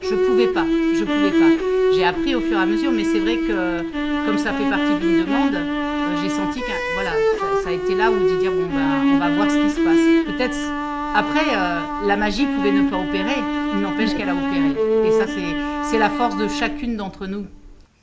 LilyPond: \new Staff \with { instrumentName = "viola" } { \time 4/4 \tempo 4 = 114 fis'4 e'4 d'8 e'8 fis'4 | e'2.~ e'8 d'8~ | d'8 cis'8 d'8 e'8 cis'8 d'4.~ | d'8 b'4 a'8 g'8 fis'4.~ |
fis'8 cis'4 d'4 e'4 d'8~ | d'2.~ d'8 cis'8~ | cis'8 d'2~ d'8 cis'4 | a4 d'2. | }